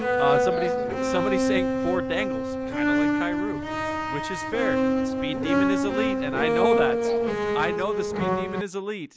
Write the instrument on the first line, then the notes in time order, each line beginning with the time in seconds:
double bass
0.00 B3
0.91 C4
2.72 D4
3.62 D#4
4.52 C4
5.44 C#4
5.88 C4
6.37 A#3
7.26 G#3
8.19 F#3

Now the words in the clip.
Uh, somebody, Exactly. somebody saying four dangles, kind of like Kyrou, which is fair. Speed Demon is elite, and I know I like that. that. I know the Speed Demon is elite.